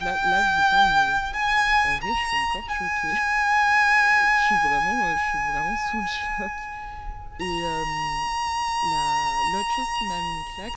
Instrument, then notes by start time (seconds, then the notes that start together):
violin
0.00 G5
1.33 G#5
2.01 A#5
2.68 G#5
7.39 A#5